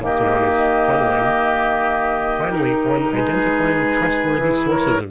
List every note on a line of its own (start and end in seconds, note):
0.00 3.12 D#3
0.00 2.50 A#3
0.00 3.14 G4
0.00 2.51 D#5
2.51 4.39 D#4
2.51 3.14 A#4
3.12 4.37 G#3
3.12 4.70 G#4
3.12 4.69 B4
4.37 4.99 E3
4.37 5.01 E4
4.69 5.01 A#4
4.69 5.01 C#5